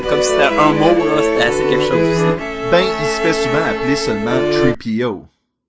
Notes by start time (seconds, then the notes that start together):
0.00 B3 F#4 B4 D5
0.26 A3
0.48 G#3 E4 E5
0.74 D5
0.96 A3 A4 C#5
1.42 D3 F#4 B4
1.90 E3 E4 G#4
2.16 D4
2.36 A3 C#4 A4 E5
4.26 D3 F4 D5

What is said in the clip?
comme si c'était un mot, là, c'était assez quelque chose aussi. Ben, il se fait souvent appeler seulement 3PO.